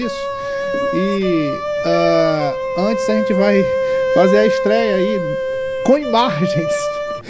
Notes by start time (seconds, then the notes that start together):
0.00 C#5
1.22 D5
2.38 C5
6.02 D5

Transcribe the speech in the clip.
isso. E ah, antes a gente vai fazer a estreia aí com imagens